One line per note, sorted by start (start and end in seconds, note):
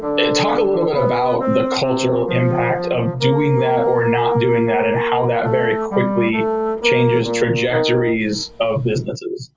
0.00 0.90 D3
0.92 1.38 B3
1.39 1.80 C4
1.80 2.25 C3
2.26 3.17 F3
3.19 5.43 A#3
5.43 5.88 A3
5.90 6.31 G3
6.31 6.76 A3
6.81 7.22 A#3
7.22 7.67 A#2
7.70 8.15 D#3